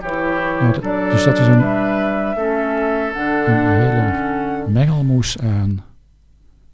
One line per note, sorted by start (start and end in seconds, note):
0.00 0.80 E3
0.00 0.80 E4
0.00 0.78 G4
0.00 0.80 C#5
0.80 1.58 F#3
0.80 2.35 D4
0.80 1.58 A4
0.80 1.60 D5
1.58 2.35 G3
1.58 2.36 B4
1.58 3.12 E5
2.35 3.13 A3
2.35 3.13 C#4
2.35 4.69 A4
3.12 4.71 D3
3.12 3.91 D4
3.12 4.68 F#5
3.94 4.71 C#4